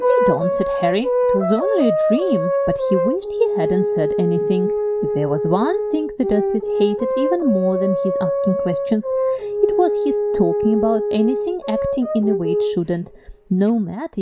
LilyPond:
\new Staff \with { instrumentName = "horn" } { \time 4/4 \tempo 4 = 150 b'4 cis''4. b'4 e''8 | cis''8 dis''4 cis''4. c''4 | gis'1~ | gis'2.~ gis'8 g'8~ |
g'8 gis'4 c''4 cis''4.~ | cis''2~ cis''8 c''4 gis'8~ | gis'1~ | gis'4 cis''4 dis''8 g'8 gis'4 | }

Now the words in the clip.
they don't, said Harry. It was only a dream, but he wished he hadn't said anything. If there was one thing the Dursleys hated even more than his asking questions, it was his talking about anything acting in a way it shouldn't, no matter